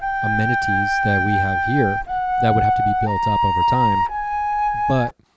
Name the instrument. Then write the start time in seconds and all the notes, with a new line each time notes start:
flute
0.00 G5
2.06 F#5
3.06 A#5
4.08 G#5